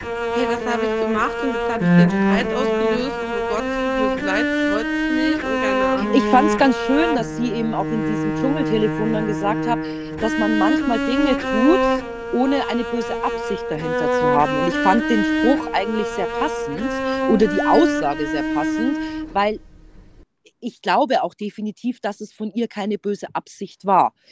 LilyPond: \new Staff \with { instrumentName = "cello" } { \time 4/4 \tempo 4 = 100 ais4 a4 ais4 f8 g8 | a4 ais4 c'4 d'4 | dis'4 c'4 gis4 ais4 | dis1~ |
dis4 dis'4 cis'4 c'4 | ais2. b4 | c'8 d'8 dis'4 ais2 | c'4 d'4 dis'2 | }